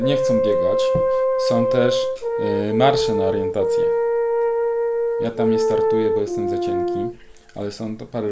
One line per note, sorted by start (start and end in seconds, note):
0.00 2.21 C5
2.21 2.66 A#4
2.68 3.57 A4
3.57 5.35 A#4
5.35 6.25 A4
6.25 7.15 F4